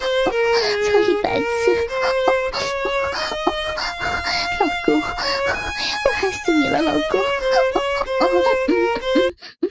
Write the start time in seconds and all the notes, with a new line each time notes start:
0.00 C5
0.30 A#4
0.61 G#4
1.25 A#4
1.88 C5
2.53 C#5
3.15 D#5
3.81 F5
5.22 C#5
5.53 G#5
6.44 F5
6.80 D#5
7.11 C#5
7.40 C5
7.72 C#5
8.06 C5
8.67 A#4
9.01 C5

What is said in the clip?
操一百次，老公，我害死你了，老公，嗯嗯嗯，